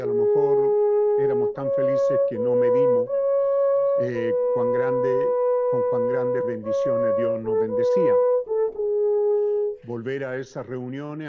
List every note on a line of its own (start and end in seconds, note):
0.00 1.54 G#4
1.55 2.31 C#5
2.34 3.06 B4
3.06 4.09 C#5
4.12 6.62 B4
6.62 7.39 C#5
7.43 7.68 A4
7.68 8.45 B4
8.47 8.72 A4
8.75 9.77 G#4